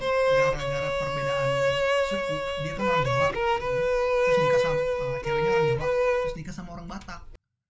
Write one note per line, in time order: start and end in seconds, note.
0.00 0.55 C5
0.58 2.78 C#5
2.78 3.05 B4
3.05 3.32 C#5
3.34 3.60 A#4
3.60 5.23 B4
5.23 5.78 A#4
5.80 6.35 B4